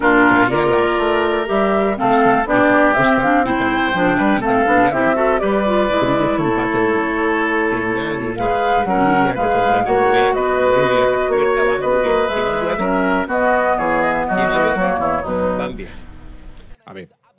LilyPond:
<<
  \new Staff \with { instrumentName = "flute" } { \time 4/4 \tempo 4 = 122 ais'4 d''2 e''4 | f''4 d''4 e''8 f''8 g''4~ | g''4 f''4 e''4 d''4~ | d''4 cis''2.~ |
cis''4 f''4 fis''4 f''4 | fis''4 dis''2 cis''4 | dis''4 e''2 dis''4 | cis''8 dis''16 e''16 dis''4 cis''4 b'4 | }
  \new Staff \with { instrumentName = "oboe" } { \time 4/4 f'4 ais'2. | a'4 g'2 c''4~ | c''8 b'8 a'4 g'8 a'8 b'4~ | b'4 a'2.~ |
a'4 b'4 ais'4 b'4 | cis''4 b'2 cis''4 | b'2 ais'4 fis'4 | gis'4 fis'4. e'8 dis'4 | }
  \new Staff \with { instrumentName = "clarinet" } { \time 4/4 d'4 f'2 g'4 | c'4 d'4 c'8 d'8 e'4 | d'4 c'8 d'8 e'8 fis'8 g'8 f'8 | e'1~ |
e'4 gis'4 cis'4 gis'4 | fis'1~ | fis'4 gis'4 cis'4 b4~ | b2 ais4 fis4 | }
  \new Staff \with { instrumentName = "bassoon" } { \time 4/4 ais,4 ais4 a4 g4 | a4 b4 c'2 | f8 g8 a8 b8 c'4 g4 | gis4 a2.~ |
a4 gis4 fis4 gis4 | ais4 b2 ais4 | b8 ais8 gis4 fis4 b4 | e4 fis8 e8 fis8 e,8 b,4 | }
>>